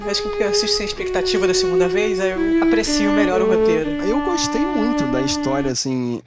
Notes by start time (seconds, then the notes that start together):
0.01 G#4
0.97 F#4
2.36 E4
2.86 D4
3.32 A3
3.83 D4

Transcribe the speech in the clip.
Acho que porque eu assisto sem expectativa da segunda vez, aí eu aprecio melhor o roteiro. Eu gostei muito da história, assim.